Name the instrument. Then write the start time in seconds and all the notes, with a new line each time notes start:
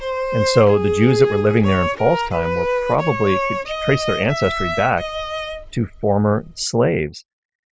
violin
0.00 C5
0.67 G#4
1.63 C#5
1.98 A#4
2.31 B4
2.99 C#5
3.65 D#5
4.27 E5
4.97 D#5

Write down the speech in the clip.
And so the Jews that were living there in Paul's time were probably could trace their ancestry back to former slaves.